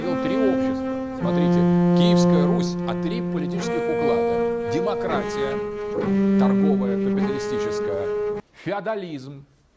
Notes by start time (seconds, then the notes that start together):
0.00 C4
1.20 F3
3.61 A#3
5.12 G#3
6.04 G3
7.22 G#3